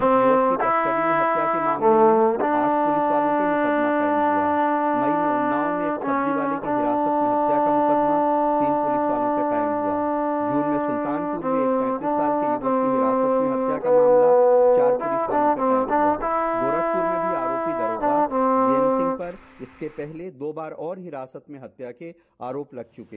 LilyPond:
\new Staff \with { instrumentName = "trombone" } { \time 4/4 \tempo 4 = 100 c'4 e'2 a4 | d'1~ | d'2 cis'4 d'4~ | d'1~ |
d'2. c'4 | d'4 c'2 b4~ | b4 e'8 d'8 c'8 d'8 e'4~ | e'2 d'8 c'4. | }